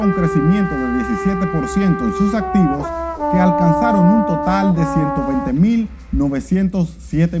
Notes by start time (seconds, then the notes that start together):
0.00 G4
2.38 F#4
2.82 E4
3.17 D4
4.74 C#4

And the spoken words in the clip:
un crecimiento de 17% en sus activos que alcanzaron un total de 120.907